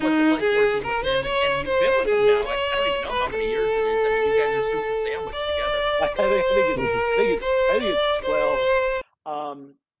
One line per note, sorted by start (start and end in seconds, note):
0.00 0.40 D#4
0.40 0.81 G#4
0.83 1.03 A#4
1.03 1.23 C5
1.23 1.64 C#5
1.65 2.05 C5
2.05 2.45 G#4
2.45 3.07 C#5
3.09 3.29 B4
3.31 5.32 A4
5.32 6.14 D5
6.16 6.76 C5
6.76 7.38 A#4
7.41 7.80 C5
7.80 8.21 D5
8.22 9.01 C5